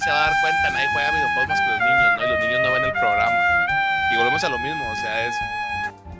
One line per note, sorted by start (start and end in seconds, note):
0.00 0.72 G5
0.72 1.46 G#5
1.48 1.79 G5
1.79 2.16 F5
2.19 2.93 D#5
2.94 3.67 F5
3.67 4.41 G5
4.41 5.89 G#5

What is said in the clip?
se va a dar cuenta, nadie juega videojuegos más que los niños, ¿no? Y los niños no ven el programa. Y volvemos a lo mismo, o sea, es.